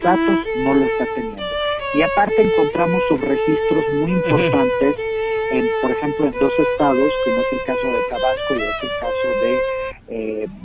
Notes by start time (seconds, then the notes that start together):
0.02 E4
0.44 A4
1.38 D5
1.79 C#5
2.28 A4
2.73 B4
3.20 A4
4.07 B4
4.96 A4
6.33 B4
6.78 C5
7.65 B4
8.14 C5
8.37 D5
8.58 E5
8.80 D5
9.02 C5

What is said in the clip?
datos, no lo está teniendo. Y aparte encontramos subregistros muy importantes por ejemplo, en dos estados, como es el caso de Tabasco y es el caso de, eh,